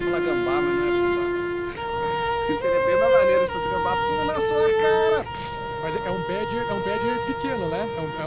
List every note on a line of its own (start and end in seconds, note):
0.00 1.74 F4
1.75 2.61 A#4
2.61 3.48 C5
3.48 4.34 A#4
4.34 5.21 A4
5.24 8.25 A#4